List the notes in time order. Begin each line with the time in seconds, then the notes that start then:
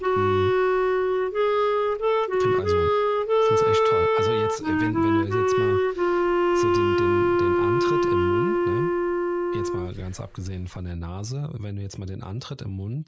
0.00 F#4
1.31 G#4
1.99 A4
2.28 F#4
2.62 G#4
3.26 A4
4.60 D#4
4.91 E4
5.28 F#4
5.95 F4